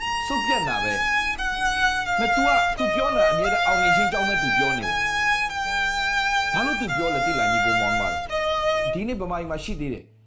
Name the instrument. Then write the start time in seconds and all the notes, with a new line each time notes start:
violin
0.00 A#5
0.67 G#5
1.38 F#5
2.05 F5
2.77 D#5
3.44 F5
4.11 G5
4.82 G#5
5.49 G5
6.88 F5
8.29 D#5